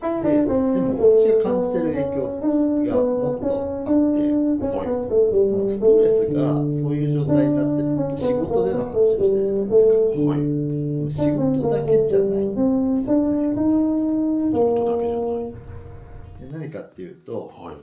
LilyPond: \new Staff \with { instrumentName = "tuba" } { \time 4/4 \tempo 4 = 124 e'8 d'8 c'4 a4 b4 | cis'4 d'4 b4 cis'4 | d'4. cis'8 b8 a8 g4 | a4 d2 d'4~ |
d'8 cis'8 b8 ais8 b8 a8 g4 | a4 d2 d'8 c'8 | ais8 a8 g4 c'4 d'4 | dis'2 ais2 | }